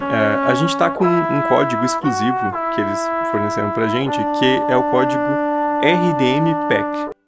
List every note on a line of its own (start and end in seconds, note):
0.00 0.99 C#4
1.02 2.02 E4
2.02 2.53 F#4
2.53 4.05 E4
4.06 7.11 D4